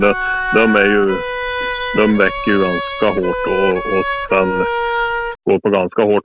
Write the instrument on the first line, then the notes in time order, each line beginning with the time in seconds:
oboe
0.00 F#4
1.07 B4
2.13 C#5
3.22 B4
3.74 C#5
4.29 A#4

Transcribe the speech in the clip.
De, de är ju, de väcker ju ganska hårt och, och sen går på ganska hårt.